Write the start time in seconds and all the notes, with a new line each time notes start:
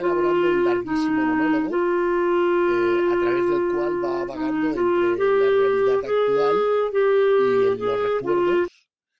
0.00 F4
0.83 D#4
1.69 F4
4.32 D#4
4.73 F4
5.17 G4
6.04 G#4
6.91 G4
7.77 G#4
8.23 F4